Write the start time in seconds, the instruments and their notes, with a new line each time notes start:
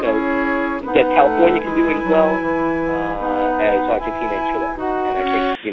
0.00 bassoon C#4, clarinet E4, oboe G#4, flute C#5
0.82 bassoon B3, clarinet D#4, oboe B4, flute F#5
1.22 bassoon A3
1.58 bassoon G#3, clarinet E4, flute G#5
2.04 bassoon F#3
2.40 bassoon E3
3.17 bassoon B3, clarinet D#4, flute F#5
3.98 clarinet E4, bassoon E4, flute G#5
4.76 bassoon D#4, clarinet F#4, flute F#5
5.15 bassoon C#4, oboe C#5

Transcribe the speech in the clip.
know that California can do it as well uh, as Argentina and Chile, and I think you